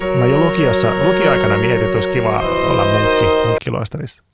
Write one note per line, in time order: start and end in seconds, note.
0.00 2.39 F#3
0.00 3.58 F#4
0.00 2.39 A#4
0.00 2.38 C#5
2.38 3.00 E3
2.38 3.58 C5
2.38 3.58 D#5
3.00 3.58 D#3